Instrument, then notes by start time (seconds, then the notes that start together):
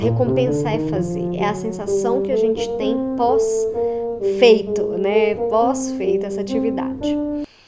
tuba
0.00 A#2
0.25 C3
0.45 D3
0.70 D#3
0.94 F3
1.38 F#3
1.85 G3
2.30 A3
2.56 A#3
2.79 C4
3.26 A3
3.74 A#3
4.20 G3
4.65 G#3
5.10 A3
5.37 A#3
5.60 C4
6.02 G3
6.49 C4
7.00 D4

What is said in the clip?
recompensa é fazer, é a sensação que a gente tem pós feito, né? Pós feita essa atividade.